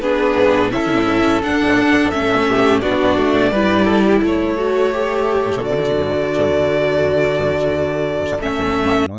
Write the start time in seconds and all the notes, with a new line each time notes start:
0.00 B3 D4 G#4 B4
0.71 C#4 E4 A4 E5
1.43 D4 F#5
2.10 A3 C#4 E5
2.48 G4
2.80 B3 D4 F#4 D5
3.17 A3
3.51 G3 E4 B4
3.85 A4
4.06 G4
4.21 A3 A4 C#5
4.58 F#4
4.92 G4
5.59 D3 F#4 D5
8.40 A3 C#4 E5